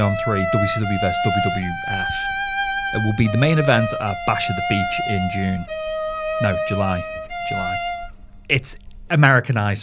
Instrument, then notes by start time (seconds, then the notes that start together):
violin
0.00 E5
0.82 F5
1.61 G5
3.24 D#5
4.06 F5
5.67 D#5
7.28 F5